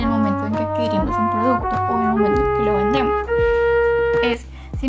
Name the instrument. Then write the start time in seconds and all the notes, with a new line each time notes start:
trombone
0.00 C#4
0.51 D#4
1.06 F4
1.62 F#4
2.16 G#4
3.27 A#4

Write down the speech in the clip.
el momento en que adquirimos un producto o en el momento en que lo vendemos. Si